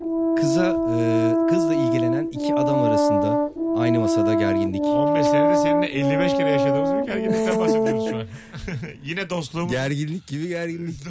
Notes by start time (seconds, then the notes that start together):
0.00 E4
2.34 D4
3.56 E4
4.72 D4
5.89 C#4
7.09 A3